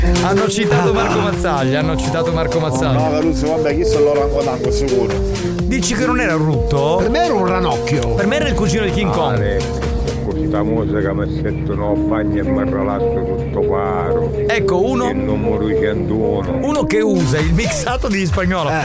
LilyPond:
\new Staff \with { instrumentName = "tuba" } { \time 4/4 \tempo 4 = 111 f8 g8 gis8 g8 f4 c'4 | b4 c'4. ais8 a4 | ais8 gis8 g4 f4 dis4 | ais1~ |
ais2. dis4~ | dis2 dis'4 c'4 | ais4 gis4 ais8 gis8 g4 | c'8 ais8 a8 f8 ais8 c'8 dis'8 c'8 | }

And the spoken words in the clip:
hanno citato Marco Mazzaglia, hanno citato Marco Mazzaglia. No, Caluzzo, vabbè, chi sono loro angotango sicuro. Dici che non era un rutto? Per me era un ranocchio. Per me era il cugino di King Kong. Ale, così la musica mi sento no bagno e mi rilasso tutto paro. Ecco, uno. Il numero 101. Uno che usa il mixato di spagnolo,